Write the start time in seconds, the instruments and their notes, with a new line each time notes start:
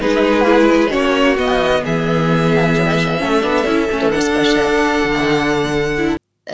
0.00 cello G#3, viola D#4, violin G#4 B4
0.44 viola E4
0.89 cello A#3, viola C#4, violin F#4 C#5
1.36 cello B3, viola B3, violin D#5
1.84 cello E3, violin G#4 E5
3.18 cello A3, viola C#4, violin A4
3.42 cello B3, viola D4
3.65 cello C#4, viola E4
3.90 cello A3, viola C#4
4.10 viola D4, cello D4, violin F#5
5.04 cello D3
5.97 viola E4